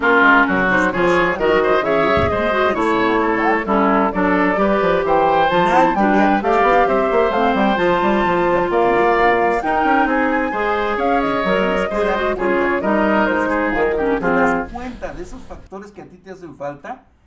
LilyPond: <<
  \new Staff \with { instrumentName = "flute" } { \time 4/4 \tempo 4 = 131 ais'4. c''8 cis''4 dis''4 | e''4 dis''4 cis''2 | a'4 d''2 g''4 | a''4 g''4 f''4 e''4 |
f''8 g''8 a''2 f''4~ | f''4 g''4 gis''2 | f''8 dis''2~ dis''8 cis''4 | dis''4 c''4 ais'4 gis'4 | }
  \new Staff \with { instrumentName = "oboe" } { \time 4/4 f'4 fis'4 gis'4 ais'8 c''8 | cis''4 c''4 cis''4 a'4 | e'4 a'4 b'4 c''4~ | c''4 b'4 d''4 c''4~ |
c''2. d''4~ | d''4 ais'4 gis'4 c''4 | cis''2 c''4 gis'4 | ais'4. gis'4 g'8 f'4 | }
  \new Staff \with { instrumentName = "clarinet" } { \time 4/4 cis'4. dis'8 f'4 fis'4 | gis'4. fis'8 e'2 | cis'4 d'4 g'2 | f'8 e'8 d'4 g'2 |
c'4 f'2.~ | f'4 dis'2 gis'4~ | gis'4 ais'4 gis'8 fis'8 f'4 | dis'2~ dis'8 cis'8 c'4 | }
  \new Staff \with { instrumentName = "bassoon" } { \time 4/4 ais8 gis8 fis4 f4 dis4 | cis4 gis4 a2 | g4 fis4 g8 f8 e4 | f4 g4 a8 b8 c'8 ais8 |
a8 g8 f8 g8 f4 ais4~ | ais4 dis'8 cis'8 c'4 gis4 | cis'4 fis4 gis4 cis4 | g4 gis4 dis4 f4 | }
>>